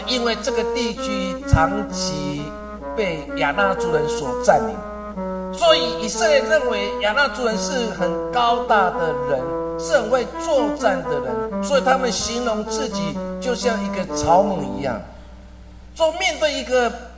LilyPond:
\new Staff \with { instrumentName = "bassoon" } { \time 4/4 \tempo 4 = 128 gis4 ais4 c'4 cis'4 | fis4 gis4 cis4 cis'8 b8 | ais4 b8 a8 gis4 fis4 | e4 a4 b4 gis4 |
fis4 e4 b8 a8 b4 | e2 e'8 d'8 c'8 b8 | a8 g8 fis4 gis4 a8 g8 | fis4 g4 d4 g,4 | }